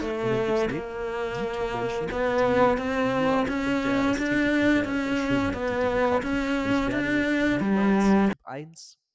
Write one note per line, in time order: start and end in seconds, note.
0.00 0.69 A3
0.70 2.08 A#3
2.11 2.77 B3
2.77 3.46 C4
3.48 4.17 C#4
4.18 4.84 D4
4.84 5.53 C#4
5.53 6.22 B3
6.22 6.91 C#4
6.91 7.60 D4
7.60 8.29 G3